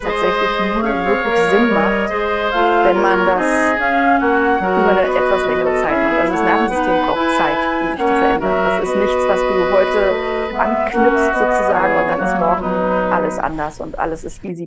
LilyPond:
<<
  \new Staff \with { instrumentName = "flute" } { \time 4/4 \tempo 4 = 143 dis''2 f''2 | dis''2 f''4 cis''4 | dis''4 f''4 fis''2 | dis''2 e''4 fis''4~ |
fis''4 gis''2 fis''4 | e''4 dis''2.~ | dis''4 e''4 fis''8 e''8 dis''4 | cis''2 b'2 | }
  \new Staff \with { instrumentName = "oboe" } { \time 4/4 c''2 cis''2~ | cis''4 c''2 ais'4 | gis'2 fis'4 ais'4 | b'4. a'8 gis'4 cis''4 |
b'2. cis''4 | ais'4 b'2.~ | b'2 fis'2 | gis'4 fis'8 e'8 dis'2 | }
  \new Staff \with { instrumentName = "clarinet" } { \time 4/4 gis'2. ais'4~ | ais'4 gis'4 f'2 | dis'4 cis'2 fis'4~ | fis'2 e'2 |
dis'4 e'2 cis'4 | fis'1~ | fis'4 b4 cis'4 b4~ | b4 ais4 fis2 | }
  \new Staff \with { instrumentName = "bassoon" } { \time 4/4 gis2 cis'8 c'8 ais8 gis8 | g4 gis4 a4 ais4 | c'4 cis'4 ais4 fis4 | b4 b,4 cis'8 b8 a4 |
b4 e'2 ais4 | fis4 b2. | a4 gis4 ais4 b4 | e4 fis4 b,2 | }
>>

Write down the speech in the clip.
tatsächlich nur wirklich Sinn macht, wenn man das über eine etwas längere Zeit macht. Also das Nervensystem braucht Zeit, um sich zu verändern. Das ist nichts, was du heute anklippst sozusagen und dann ist morgen alles anders und alles ist easy